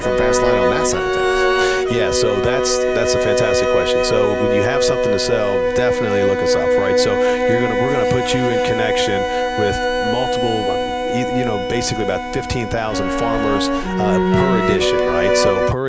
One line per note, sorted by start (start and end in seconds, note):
0.00 0.94 B3
0.00 5.64 F#4
0.00 0.91 B4
0.00 0.94 D#5
0.91 1.88 A#3
0.91 1.85 C#5
0.91 1.85 F#5
1.85 12.88 B3
1.85 12.90 B4
1.85 5.60 D#5
5.63 12.89 D#4
5.63 14.30 F#5
12.88 13.82 A#3
12.88 13.83 C#4
12.88 13.84 C#5
13.83 14.77 F#3
13.83 15.72 F#4
13.83 14.78 A#4
14.30 14.77 E5
14.79 15.72 B3
14.79 15.72 B4
14.79 15.72 D5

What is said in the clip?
from Fastline on that side of things? Yeah, so that's that's a fantastic question. So when you have something to sell, definitely look us up, right? So you're gonna we're gonna put you in connection with multiple, um, you know, basically about 15,000 farmers uh, per edition, right? So per